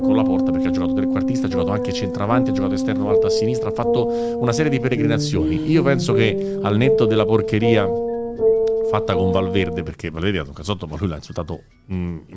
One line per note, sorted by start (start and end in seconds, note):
0.00 1.51 C4
1.51 2.26 B3
2.30 3.06 C4
3.06 3.82 A3
3.82 4.94 A#3
4.94 5.32 D3
5.35 5.73 D#3
5.73 6.07 F3
6.07 6.82 G3
6.82 7.58 A3
7.61 8.37 A#3
8.38 9.10 A3
9.10 9.86 A#3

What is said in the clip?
con la porta perché ha giocato trequartista, ha giocato anche centravanti, ha giocato esterno alto a sinistra, ha fatto una serie di peregrinazioni. Io penso che al netto della porcheria fatta con Valverde, perché Valverde ha dato un cazzotto ma lui l'ha insultato mm, in